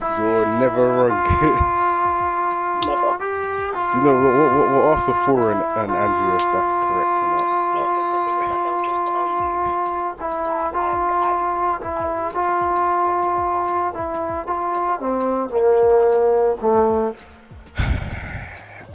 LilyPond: \new Staff \with { instrumentName = "trombone" } { \time 4/4 \tempo 4 = 112 e'2 f'2~ | f'2 g'4 f'4~ | f'2 e'4 f'4~ | f'1~ |
f'2. e'4 | f'2 e'4 f'4~ | f'2 e'4 f'4 | c'4 ais2 a4 | }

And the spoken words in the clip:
You're never wrong. Never. Do you know what? What, what, what ask Sephora and, and Andrea if that's correct or not? No, but the thing is that they'll just tell you that I'm, I'm, I always see what's gonna come. I'm never wrong. I really can't help it.